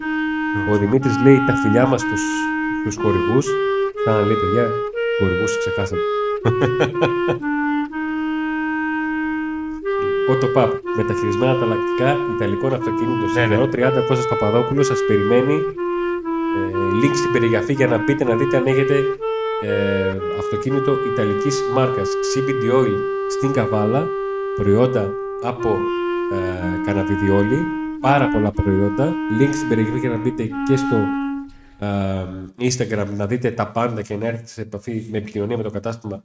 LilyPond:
\new Staff \with { instrumentName = "clarinet" } { \time 4/4 \tempo 4 = 61 dis'4 cis'4 dis'4 f'8 g'8 | gis'4 ais'4 gis'8 fis'8 f'8 d'8 | dis'2 g'4 f'4~ | f'4 e'4 a'4 g'4 |
f'8 e'8 f'4 dis'8 f'8 g'8 a'8 | ais'8 gis'8 g'2.~ | g'2 f'4 dis'4~ | dis'8 d'8 dis'2 cis'4 | }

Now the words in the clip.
Ο Δημήτρης λέει τα φιλιά μας στους στους χορηγούς. Θα λέει παιδιά, χορηγούς ξεχάσατε. Ο Τοπαπ, μεταχειρισμένα ανταλλακτικά Ιταλικών αυτοκινήτων. Ναι, ναι. Ναι, 30 ο Κώστας Παπαδόπουλος σας περιμένει. Ε, link στην περιγραφή για να μπείτε να δείτε αν έχετε ε, αυτοκίνητο Ιταλικής μάρκας. CBD Oil στην Καβάλα, προϊόντα από ε, καναβιδιόλι, πάρα πολλά προϊόντα. Link στην περιγραφή για να μπείτε και στο ε, Instagram να δείτε τα πάντα και να έρθετε σε επαφή με επικοινωνία με το κατάστημα